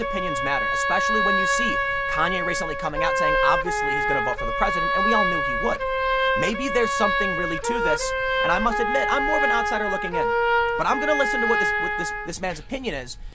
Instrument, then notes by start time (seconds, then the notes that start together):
oboe
0.00 C#5
2.94 C5
3.64 G#4
4.36 C#5
5.79 C5
6.53 C#5
7.62 A#4
7.99 C5
8.68 G#4
10.12 A#4
10.88 G#4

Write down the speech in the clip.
opinions matter, especially when you see Kanye recently coming out saying obviously he's going to vote for the president, and we all knew he would. Maybe there's something really to this, and I must admit, I'm more of an outsider looking in. But I'm going to listen to what this what this this man's opinion is,